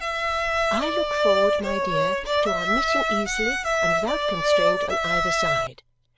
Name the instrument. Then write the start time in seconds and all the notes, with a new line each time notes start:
violin
0.00 E5
0.79 D5
1.63 C#5
2.25 D5
2.45 E5
3.25 F#5
3.64 E5
4.07 D5
4.89 E5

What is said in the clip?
I look forward, my dear, to our meeting easily and without constraint on either side.